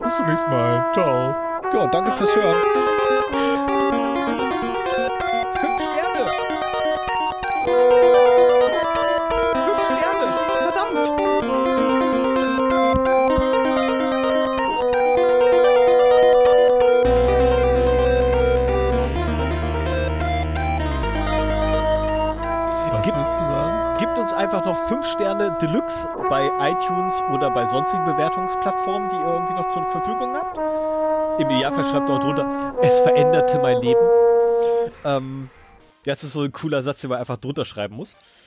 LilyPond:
\new Staff \with { instrumentName = "trombone" } { \time 4/4 \tempo 4 = 55 e'4. fis'8 gis'4 cis'4 | fis'2. b4 | e'2 d'8 c'4.~ | c'4. b2~ b8~ |
b4. e'2 dis'8~ | dis'8 e'2.~ e'8 | fis'1 | dis'4 cis'4 b4 ais4 | }